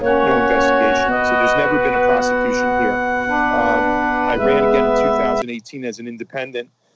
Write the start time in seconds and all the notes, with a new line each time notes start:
0.00 A#3 C#4 F#4 C#5
1.07 B3 D#5
1.63 B4
2.18 F#5
3.26 D4 B4
4.36 G#3 B3 E5